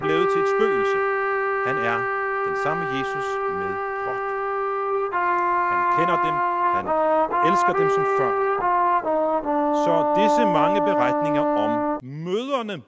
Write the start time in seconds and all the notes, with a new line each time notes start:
0.01 G4
5.12 F4
6.86 D#4
7.31 F4
7.73 G4
8.60 F4
9.03 D#4
9.43 D4